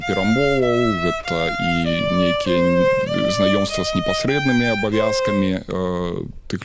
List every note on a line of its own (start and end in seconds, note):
0.00 0.61 F5
0.61 1.22 E5
1.24 1.85 F5
1.85 2.45 D5
2.45 3.06 C5
3.06 3.67 D5
3.69 4.27 D#5
4.27 4.88 G5
4.91 5.52 C5